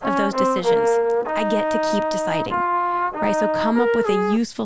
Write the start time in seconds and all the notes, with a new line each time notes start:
0.02 C#4
0.33 C4
0.62 A#3
1.26 D#4
2.50 F4
3.13 D#4
3.74 A#4
4.05 G#4